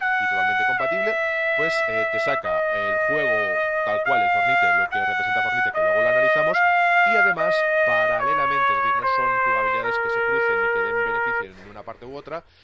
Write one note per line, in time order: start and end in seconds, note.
0.00 0.78 F#5
0.78 2.43 E5
2.44 4.05 D#5
4.05 4.87 F5
4.91 5.73 F#5
5.74 6.53 D#5
6.53 7.35 F5
7.37 8.19 D#5
8.19 9.01 C#5
9.03 9.83 C5
9.83 11.48 A#4